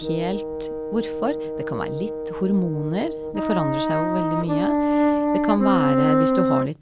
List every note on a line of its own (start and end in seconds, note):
0.00 3.33 D#3
3.33 4.44 D#4
4.46 5.58 D4
5.58 6.66 C4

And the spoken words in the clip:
helt hvorfor. Det kan være litt hormoner. Det forandrer seg jo veldig mye. Det kan være hvis du har litt